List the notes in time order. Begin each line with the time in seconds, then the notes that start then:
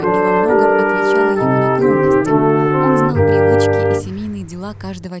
0.00 F#3 D4 A4 C5
0.48 G3 A#4
0.92 G4
1.35 C3 D#4 A4
1.79 D3 C4 G4
2.05 D#3
2.24 D3 A3 F#4 A4
2.69 C4
3.13 G2 A#3 D4 G4